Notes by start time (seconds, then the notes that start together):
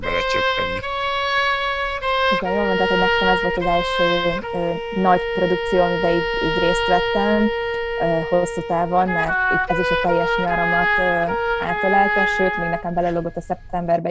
0.02 C5
0.81 C#5
2.01 C5
2.44 A#4
3.60 C5
4.42 A#4
9.06 G#4
9.27 F#4
9.68 B4
10.07 A#4
10.48 G#4
11.27 A#4
11.66 G#4